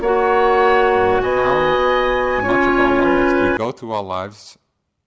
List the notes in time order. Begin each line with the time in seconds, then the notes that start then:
0.00 A#3 F#4 C#5 F#5
1.21 B3 D#5 G#5
2.41 C#4 F4 C#5
3.03 B4